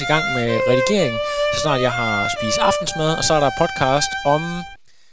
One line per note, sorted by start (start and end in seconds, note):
0.00 0.46 F5
0.47 0.94 C5
0.97 1.66 D5
1.66 1.89 D#5
1.89 2.36 F5
2.36 2.83 D5
2.87 4.76 G5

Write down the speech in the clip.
i gang med redigering, så snart jeg har spist aftensmad, og så er der podcast om,